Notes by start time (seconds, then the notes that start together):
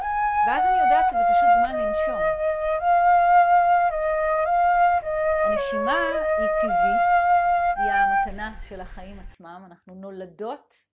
0.00 G#5
0.55 F#5
1.12 F5
1.69 D#5
2.79 F5
3.90 D#5
4.45 F5
5.02 D#5
5.56 C#5
6.11 D#5
6.67 F5
7.75 G5